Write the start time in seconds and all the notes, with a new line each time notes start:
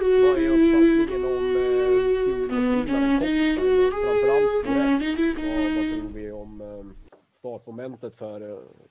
0.00 F#4
0.35 E4
1.07 F#4
2.49 B3
2.88 C#4
3.21 D#4
3.57 F#4
3.91 G#4
4.65 C#4
5.00 D#4
5.16 E4
5.37 D#4